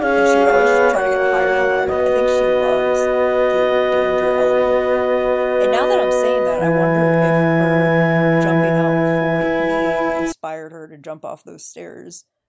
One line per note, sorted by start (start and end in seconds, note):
0.00 0.49 C#4
0.00 0.94 G#4
0.00 1.88 C#5
0.00 0.95 F5
0.50 0.94 B3
0.94 1.87 A#3
0.94 6.57 F#4
0.94 1.87 F#5
1.87 6.59 B3
1.87 10.32 B4
1.87 6.56 D#5
6.57 9.40 E3
6.57 10.32 E4
6.57 10.32 G#5
9.41 10.32 E4